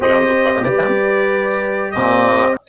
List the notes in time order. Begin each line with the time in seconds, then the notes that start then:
0.00 C4 G4 C5 D#5
0.63 G3 B4 D5
1.91 C4 C5 D#5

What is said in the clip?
голям за отлагане там, а,